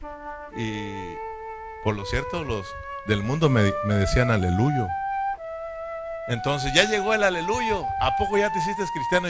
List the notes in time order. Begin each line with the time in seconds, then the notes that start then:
0.02 D4
0.51 A4
1.96 B4
2.43 C#5
3.40 D5
3.89 E5
4.39 F#5
4.87 G5
5.37 E5
6.33 F#5
7.31 A5
7.81 G5
8.29 A5
8.75 A#5